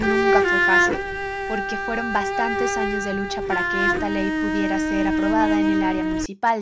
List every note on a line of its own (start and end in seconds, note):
0.02 0.44 G4
0.44 0.89 F4
0.93 3.50 G4
3.50 3.96 F4
3.97 6.24 D#4